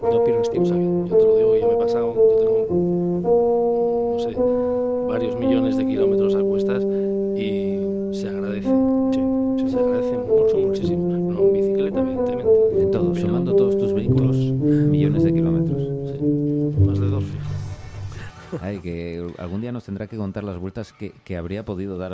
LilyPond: \new Staff \with { instrumentName = "tuba" } { \time 4/4 \tempo 4 = 111 ais4 f4 a4 ais4 | a4 f4 ais2 | b2 c'4 g4~ | g1 |
c'2 b4 a8 g8 | f4 g4 c'8 b8 a8 g8 | f4 g4 c4 d4 | e4 cis4 d4 g,4 | }